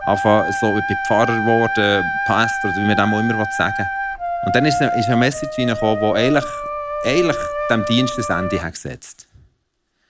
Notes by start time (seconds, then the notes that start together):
0.00 G5
4.17 F5
5.30 D#5
6.39 D5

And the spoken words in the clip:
so, ich bin Pfarrer geworden, Pastor, oder wie man dem immer sagen Und dann ist eine Message reingekommen, die eigentlich, eigentlich dem Dienst das Ende hat gesetzt